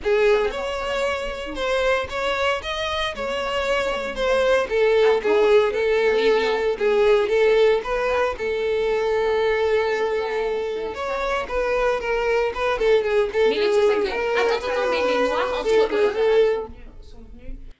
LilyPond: \new Staff \with { instrumentName = "violin" } { \time 4/4 \tempo 4 = 115 gis'4 cis''2 c''4 | cis''4 dis''4 cis''2 | c''4 a'4 gis'4 a'4~ | a'4 gis'4 a'4 b'4 |
a'1~ | a'4 cis''4 b'4 ais'4 | b'8 a'8 gis'8 a'8 gis'4 ais'4 | b'2 a'8 gis'8 a'4 | }